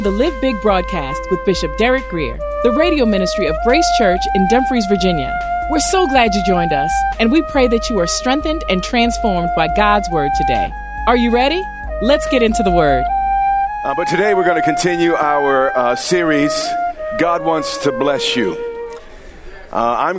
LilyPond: \new Staff \with { instrumentName = "flute" } { \time 4/4 \tempo 4 = 101 c''1 | d''4 dis''4 f''4 g''4 | f''2 g''8 f''8 g''4 | dis''2. f''4~ |
f''4 g''4 gis''2 | dis''4 f''4 g''4 gis''4 | f''4 g''2 dis''4 | f''8 dis''8 cis''4 c''8 ais'4. | }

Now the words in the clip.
the Live Big broadcast with Bishop Derek Grier, the radio ministry of Grace Church in Dumfries, Virginia. We're so glad you joined us, and we pray that you are strengthened and transformed by God's word today. Are you ready? Let's get into the word. Uh, but today we're going to continue our uh, series, God Wants to Bless You. Uh, I'm